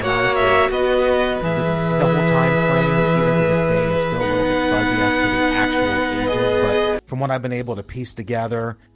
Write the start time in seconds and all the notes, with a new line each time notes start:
0.00 A#3 F#4 C#5 F#5
0.35 E5
0.69 B3 B4 D#5
1.41 E3 G#4 E5
4.19 B3 D#4 F#5
6.26 G#4 D#5